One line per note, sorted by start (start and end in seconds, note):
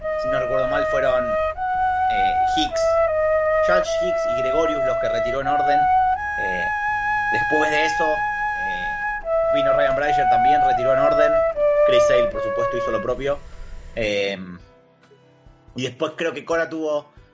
0.00 1.54 D#5
1.54 2.69 F#5
2.70 3.06 E5
3.06 3.83 D#5
3.84 5.38 E5
5.41 6.15 F#5
6.15 9.22 G#5
9.23 10.00 E5
10.02 10.76 F#5
10.76 11.53 E5
11.54 12.31 D5
12.31 13.08 C#5